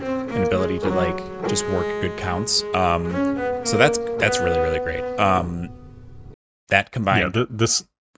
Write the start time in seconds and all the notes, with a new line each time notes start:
0.00 C4
0.30 A#3
0.56 G#3
0.87 F#3
1.46 G#3
3.11 C#4
3.36 B3
3.63 A#3
4.22 B3